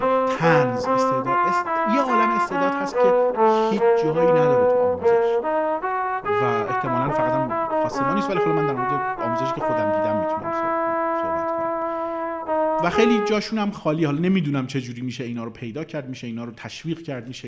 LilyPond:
\new Staff \with { instrumentName = "trombone" } { \time 4/4 \tempo 4 = 144 c'4 b4 c'4 f'4 | e'4 f'4 cis'4 b4 | a4 ais4 b2 | ais4 dis'4 fis'4 gis'4 |
fis'8 e'8 dis'4 e'8 dis'8 cis'4 | gis'4 fis'4 e'4 dis'4~ | dis'4 e'2.~ | e'2 dis'4 gis'4 | }